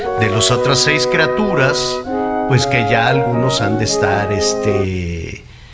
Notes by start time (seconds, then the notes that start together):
0.00 A#3 F#4 C#5 F#5
0.30 E5
0.52 B3 B4 D#5
2.03 C4 D#4 G#4 F#5
2.58 C#4 F5
3.08 A#3 A#4
3.32 F#3 D#5
3.57 D#3 F#4 F5
3.69 F#5
3.83 G#3 G#4 D#5
4.09 F#3
4.34 G#3 C4
4.61 F#4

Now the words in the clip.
de las otras seis criaturas, pues que ya algunos han de estar, este,